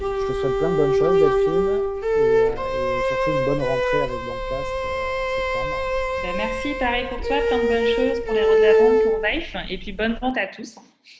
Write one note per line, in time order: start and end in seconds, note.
0.00 2.02 G4
2.02 2.53 A4
2.56 3.59 C5
3.59 4.09 B4
4.09 7.19 C5
7.22 8.25 A#4
8.25 9.29 A4